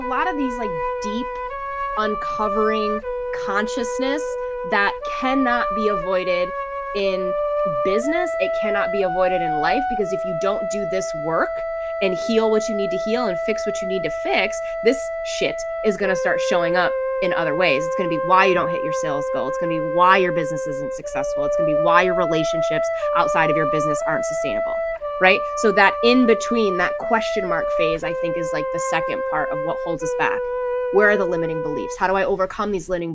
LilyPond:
\new Staff \with { instrumentName = "flute" } { \time 4/4 \tempo 4 = 60 b'4. cis''8 d''4 b'4~ | b'4 d''4 cis''4 d''4 | e''4 fis''4 e''2~ | e''1 |
c''1~ | c''4 d''4 e''4 d''4 | e''4 d''2 e''8 d''8 | c''2 b'2 | }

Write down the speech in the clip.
lot of these like deep uncovering consciousness that cannot be avoided in business. It cannot be avoided in life because if you don't do this work and heal what you need to heal and fix what you need to fix, this shit is going to start showing up in other ways. It's going to be why you don't hit your sales goal. It's going to be why your business isn't successful. It's going to be why your relationships outside of your business aren't sustainable. Right. So, that in between, that question mark phase, I think is like the second part of what holds us back. Where are the limiting beliefs? How do I overcome these limiting